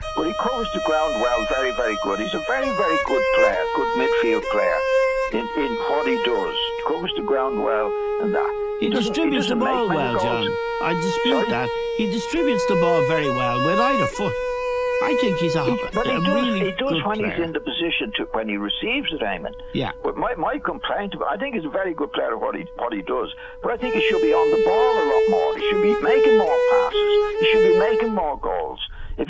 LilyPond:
\new Staff \with { instrumentName = "violin" } { \time 4/4 \tempo 4 = 68 dis''2. cis''8 c''8 | ais'4 c''4 ais'2 | gis'2. ais'4~ | ais'2 b'4 cis''4 |
b'2 cis''4 b'4~ | b'1~ | b'2. a'4~ | a'4 gis'8 a'8 b'8 gis'8 a'4 | }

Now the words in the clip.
But he covers the ground well, very, very good. He's a very, very good player, good midfield player in, in what he does. He covers the ground well and that. He doesn't- distributes the ball well, goals. John. I dispute Sorry? that. He distributes the ball very well with either foot. I think he's a, He, but he does, really he does good when player. he's in the position to when he receives it, Eamon. Yeah. But my, my complaint, about, I think he's a very good player at what he what he does, but I think he should be on the ball a lot more. He should be making more passes. He should be making more goals. If